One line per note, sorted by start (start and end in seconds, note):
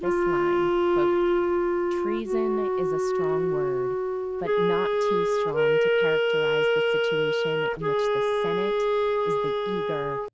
0.00 2.22 F4
2.22 4.44 F#4
4.44 5.53 G#4
5.53 7.75 A#4
7.80 10.28 G#4